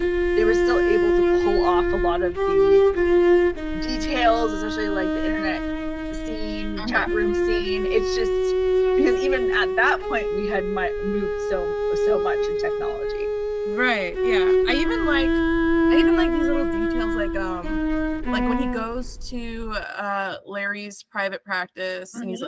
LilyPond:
\new Staff \with { instrumentName = "viola" } { \time 4/4 \tempo 4 = 102 f'1 | g'4 f'4 dis'2~ | dis'1 | f'4 fis'2.~ |
fis'4 gis'2.~ | gis'1 | fis'4 e'2.~ | e'2 dis'4 b4 | }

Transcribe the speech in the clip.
they were still able to pull off a lot of the details especially like the internet scene Uh-huh. chat room scene it's just because even at that point we had my, moved so so much in technology Right. Yeah. I even like I even like these little details like um like when he goes to uh Larry's private practice and he's Mhm.